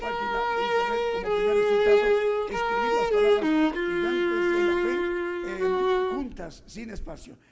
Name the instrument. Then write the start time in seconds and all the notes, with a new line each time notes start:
violin
0.00 A#4
1.23 G#4
2.52 A#4
3.11 G#4
3.42 D#4
3.74 F4
5.58 F#4